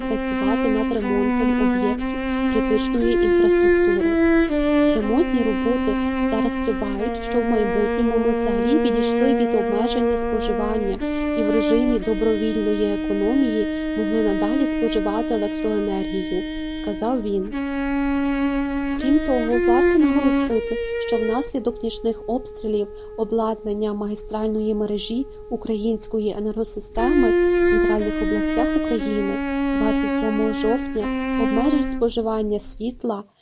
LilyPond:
\new Staff \with { instrumentName = "viola" } { \time 4/4 \tempo 4 = 60 c'4 b4 c'4 f'4 | e'8 d'8 c'2 ais4~ | ais2. d'4 | dis'1~ |
dis'4. cis'4. dis'8 f'8 | cis'8 ais'4 gis'2~ gis'8~ | gis'2. f'4 | dis'4 cis'2 c'4 | }